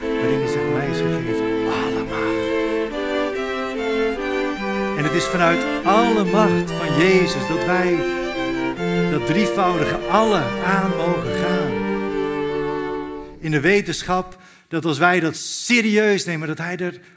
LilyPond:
<<
  \new Staff \with { instrumentName = "violin" } { \time 4/4 \tempo 4 = 144 a'2 gis'4 a'4~ | a'4 c''2 d''4 | e''4 f''4 g''2 | e''4 f''4 g''4 a''4 |
ais''4 a''2 g''4~ | g''4 f''4 d''4 dis''4 | d''2 c''4 d''4 | ais'4 a'2. | }
  \new Staff \with { instrumentName = "violin" } { \time 4/4 e'4 f'4 e'2~ | e'4 a'2 g'4~ | g'4 a'4 g'4 b'4 | c''2 ais'4 a'4 |
d''4 c''2~ c''8. d''16 | c''8 ais'8 a'4 ais'4 c''4 | ais'2. a'4~ | a'8 g'4. fis'2 | }
  \new Staff \with { instrumentName = "viola" } { \time 4/4 c'4 b2 c'4~ | c'4 e'2 d'4 | c'2 d'4 g'4~ | g'4 c'8 d'8 e'4 f'4 |
g'2 f'2 | e'4 f'2.~ | f'4 g'2 d'4~ | d'1 | }
  \new Staff \with { instrumentName = "cello" } { \time 4/4 a4 d4 e4 a,4~ | a,2 a4 b4 | c'4 a4 b4 g4 | c'8 ais8 a4 g4 f4 |
e4 f8 g8 a8 ais8 c'4 | c4 f4 ais4 a4 | ais8 a8 g8 f8 e4 fis4 | g4 d2. | }
>>